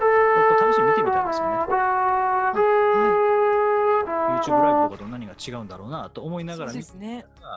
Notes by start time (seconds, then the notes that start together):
0.00 A4
1.05 F#4
1.25 E4
1.70 F#4
2.55 G#4
4.06 E4
4.47 D4